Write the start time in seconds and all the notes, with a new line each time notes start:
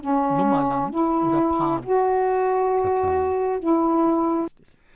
0.00 C#4
0.90 E4
1.82 F#4
3.59 E4